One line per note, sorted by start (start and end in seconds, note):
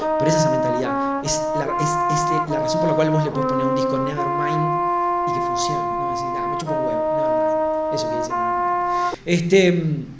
0.00 0.83 D#4
0.83 1.23 C#4
1.23 1.65 D#4
1.66 2.47 F4
2.47 3.31 D#4
3.33 4.16 C4
4.16 6.65 F4
6.65 8.29 D#4
8.29 9.12 F4